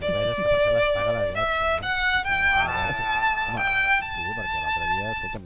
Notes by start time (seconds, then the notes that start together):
0.01 D5
1.35 E5
1.82 F#5
2.24 G5
2.68 A5
3.57 G5
4.01 A5